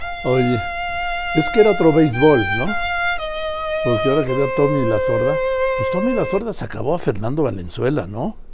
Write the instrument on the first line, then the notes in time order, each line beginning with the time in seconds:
violin
0.00 F5
2.12 G5
2.66 F5
3.18 D#5
4.27 C5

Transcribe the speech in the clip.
Oye, es que era otro béisbol, ¿no? Porque ahora que veo a Tommy La Sorda, pues Tommy La Sorda se acabó a Fernando Valenzuela, ¿no?